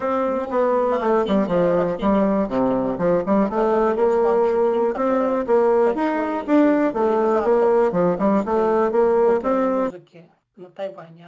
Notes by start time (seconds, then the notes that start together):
0.00 C4
0.50 B3
1.00 A3
1.27 G3
1.47 F3
2.01 G3
2.48 C3
2.98 F3
3.25 G3
3.49 A3
3.96 A#3
4.96 C4
5.47 A#3
5.94 D#4
6.47 D4
6.93 A3
7.43 A#3
7.91 F3
8.18 G3
8.45 A3
8.91 A#3
9.43 C4